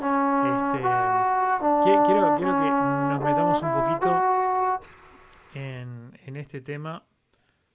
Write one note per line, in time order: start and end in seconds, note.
0.00 0.80 C#4
0.83 1.60 F#4
1.60 2.40 D4
2.40 3.20 C#4
3.21 3.61 D4
3.61 4.01 E4
4.01 4.81 F#4